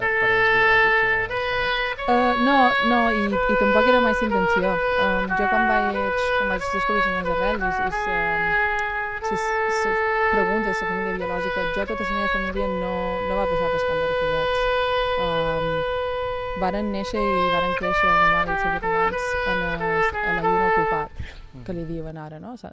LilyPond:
\new Staff \with { instrumentName = "oboe" } { \time 4/4 \tempo 4 = 91 a'2 b'4 cis''4~ | cis''4 b'4. ais'8 b'4 | fis'4 b'4 cis''4 b'8 fis'8 | gis'2 a'2~ |
a'4 b'4 cis''4 b'4~ | b'1~ | b'2 c''4 d''4 | g'8 a'8 b'4 a'8 gis'8 a'4 | }